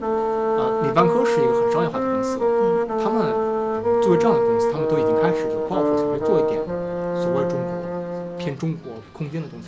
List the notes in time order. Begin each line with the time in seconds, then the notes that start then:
0.00 A3
0.96 A#3
1.91 C4
2.39 A#3
2.87 A3
3.82 A#3
4.74 D#3
5.70 D3
6.19 D#3
6.66 F3